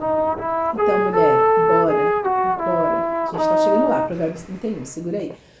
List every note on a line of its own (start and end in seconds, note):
0.00 0.37 D#4
0.38 0.75 E4
0.77 1.13 G#4
1.13 1.87 A4
1.88 2.24 G#4
2.24 2.58 F#4
2.58 3.32 E4
3.37 4.11 D#4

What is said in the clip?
Então, mulher, bora, bora. A gente tá chegando lá, Provérbios 31, segura aí.